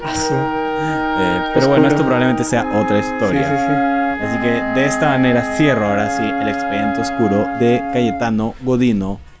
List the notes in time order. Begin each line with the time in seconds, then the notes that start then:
0.00 D#3 D#4 A#4 G5
0.84 D#4
2.47 C4 G#4 G#5
3.33 C#4 F5
4.17 G#3 C4 D#5
5.83 C#3 C#4 F5